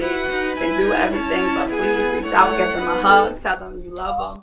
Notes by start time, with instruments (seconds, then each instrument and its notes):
0.00 cello E4, viola F#4, violin B4 F#5
0.30 cello D#4
0.55 cello E4, viola E4, violin G#5
0.82 cello D#4
1.11 cello C#4, violin C#5 A5
1.69 cello B3, violin G#4 G#5
2.22 cello A3, violin C#5 F#5
2.79 cello B3, viola D#4, violin B4
3.07 violin A4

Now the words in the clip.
they can do everything, but please reach out, give them a hug, tell them you love them,